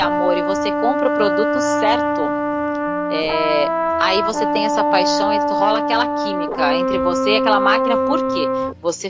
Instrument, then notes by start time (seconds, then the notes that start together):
trombone
0.00 D4
3.30 E4
4.33 D4
6.55 C4